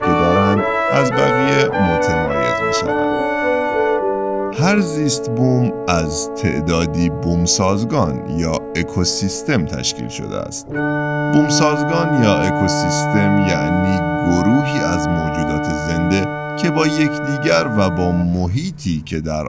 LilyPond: <<
  \new Staff \with { instrumentName = "trumpet" } { \time 4/4 \tempo 4 = 105 d''4 e''4 fis''4 g''8 fis''8 | e''4 fis''2 e''4~ | e''1~ | e''1~ |
e''2~ e''8. fis''4~ fis''16~ | fis''1~ | fis''1~ | fis''1 | }
  \new Staff \with { instrumentName = "horn" } { \time 4/4 a'4. b'8 cis''4 b'4~ | b'8 a'4. b'2 | a'1~ | a'1~ |
a'1~ | a'1~ | a'1~ | a'1 | }
  \new Staff \with { instrumentName = "trombone" } { \time 4/4 fis'4 e'4 a'4 d'4 | e'4 d'2. | cis'1~ | cis'1~ |
cis'2~ cis'8. d'4~ d'16~ | d'1~ | d'1~ | d'1 | }
  \new Staff \with { instrumentName = "tuba" } { \time 4/4 d'4 cis'4 b8 a8 b4 | cis'4 d'8 cis'8 b8 a8 g4 | a1~ | a1~ |
a2~ a8. d4~ d16~ | d1~ | d1~ | d1 | }
>>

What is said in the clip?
که دارند از بقیه متمایز می شوند. هر زیست بوم از تعدادی بومسازگان یا اکوسیستم تشکیل شده است. بومسازگان یا اکوسیستم یعنی گروهی از موجودات زنده که با یکدیگر و با محیطی که در